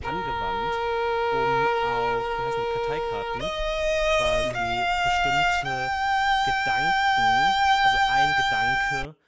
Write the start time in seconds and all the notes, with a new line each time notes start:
0.03 A#4
3.40 D#5
4.54 F5
5.64 G5